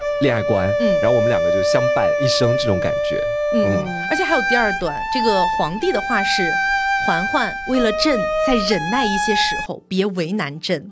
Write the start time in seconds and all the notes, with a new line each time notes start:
0.00 D5
3.84 G5
4.85 A5
5.81 G5
7.74 D#5
8.70 G#5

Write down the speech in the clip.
恋爱观。嗯，然后我们两个就相伴一生这种感觉。嗯，而且还有第二段，这个皇帝的话是。嬛嬛为了朕再忍耐一些时候，别为难朕。